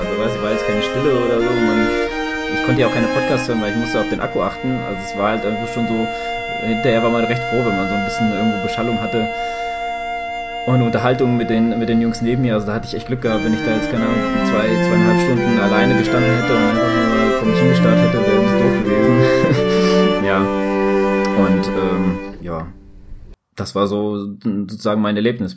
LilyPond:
<<
  \new Staff \with { instrumentName = "violin" } { \time 4/4 \tempo 4 = 86 dis''2 f''4 g''4 | gis''4 g''4 f''2~ | f''1~ | f''1~ |
f''2. g''4 | e''4 a''4 g''4 f''4 | e''4 d''2 c''4 | d''4 b'2. | }
  \new Staff \with { instrumentName = "violin" } { \time 4/4 c''2 ais'2 | c''4 ais'2.~ | ais'1~ | ais'1~ |
ais'1 | c''2 b'4 c''8 d''8~ | d''8 c''4. b'4 g'4 | a'4 g'2. | }
  \new Staff \with { instrumentName = "viola" } { \time 4/4 gis'2 f'4 dis'4~ | dis'2 d'2~ | d'1~ | d'1~ |
d'2. dis'8 d'8 | c'4 f'4. e'4 d'8 | e'8 g'8 a'8 d'8 g'8 f'8 e'4 | d'1 | }
  \new Staff \with { instrumentName = "cello" } { \time 4/4 gis8 ais8 c'4 d'4 dis'4 | c'4 dis'4 ais2~ | ais1~ | ais1~ |
ais2. dis4 | gis8 g8 f4 g4 a8 b8 | c'4 f4 g4 c4 | fis4 g2. | }
>>